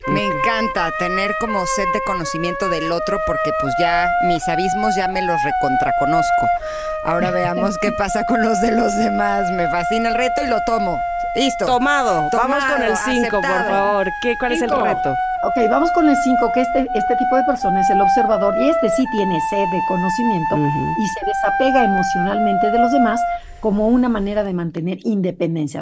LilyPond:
\new Staff \with { instrumentName = "flute" } { \time 4/4 \tempo 4 = 82 c''4 dis''4 c''4 cis''4 | dis''4 f''4 fis''4 gis''8 fis''8 | f''4 dis''2 f''4~ | f''1 |
fis''4 gis''2. | fis''4 f''2 fis''4 | g''4 e''4 a''2~ | a''4 g''4. f''4. | }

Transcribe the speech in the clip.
Me encanta tener como sed de conocimiento del otro porque pues ya mis abismos ya me los recontraconozco. Ahora veamos qué pasa con los de los demás. Me fascina el reto y lo tomo. Listo. Tomado. Vamos con el Tomado, 5, por favor. ¿Qué, ¿Cuál es el reto? Ok, vamos con el 5, que este, este tipo de persona es el observador y este sí tiene sed de conocimiento y se desapega emocionalmente de los demás como una manera de mantener independencia.